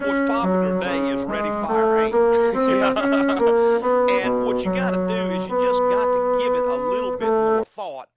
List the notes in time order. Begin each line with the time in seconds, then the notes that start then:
0.00 C#4
0.42 F#3
0.83 C#3
1.27 G#3
1.67 A3
2.11 A#3
2.53 C4
2.97 C#4
3.38 A#3
3.81 B3
4.21 B2
4.64 F#3
5.48 B3
7.20 A3